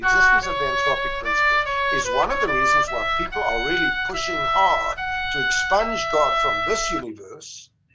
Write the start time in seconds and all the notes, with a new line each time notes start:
0.02 F#4
0.42 C#5
1.24 D5
1.65 C#5
2.04 B4
2.29 C#5
2.46 D5
2.86 E5
3.31 F#5
4.13 E5
4.96 F#5
5.78 E5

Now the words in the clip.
existence of the anthropic principle is one of the reasons why people are really pushing hard to expunge God from this universe